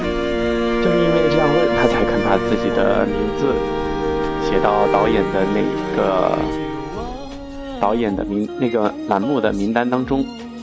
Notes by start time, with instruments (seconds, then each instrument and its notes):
0.00 viola A#3, cello A#3, violin F4 D5
2.04 cello A#2
3.05 cello D#3, violin G4 A#4
5.00 viola D#4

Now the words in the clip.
就是因为这样问，他才肯把自己的名字写到导演的那个导演的名那个栏目的名单当中。